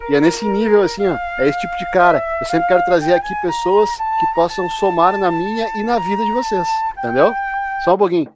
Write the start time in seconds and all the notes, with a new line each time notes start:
0.00 A#4
0.98 F5
1.99 E5
2.47 F5
3.00 G5
3.21 G#5
3.47 A#5
3.97 A5
4.33 A#5
4.48 A5
5.95 A#5
6.43 A5
6.96 G5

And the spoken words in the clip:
E é nesse nível, assim, ó. É esse tipo de cara. Eu sempre quero trazer aqui pessoas que possam somar na minha e na vida de vocês. Entendeu? Só um pouquinho.